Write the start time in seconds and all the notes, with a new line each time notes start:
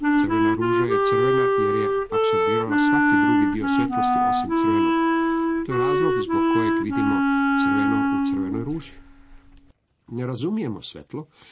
0.00 D4
0.26 E4
0.57 F4
0.86 G4
2.09 A4
2.66 D4
3.57 C#4
3.87 B3
4.46 E4
5.67 F#4
6.25 E4
6.86 C#4